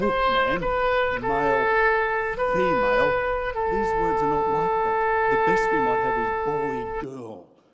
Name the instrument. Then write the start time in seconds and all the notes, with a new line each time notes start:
oboe
0.00 C5
0.60 B4
1.21 A4
2.37 B4
3.54 A4